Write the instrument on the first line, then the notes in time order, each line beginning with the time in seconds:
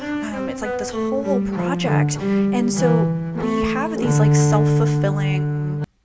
double bass
0.00 D4
0.31 C4
0.61 B3
0.92 A3
1.23 G3
1.55 F3
1.86 D3
2.18 G3
2.76 E3
3.41 A3
4.04 D3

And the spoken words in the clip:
Um, it's like this whole project. And so we have these like self fulfilling